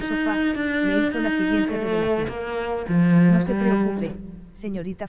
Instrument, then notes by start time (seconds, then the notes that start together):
cello
0.00 D#4
0.55 D4
1.11 D#4
1.68 A3
2.27 A#3
2.88 F3
3.45 G3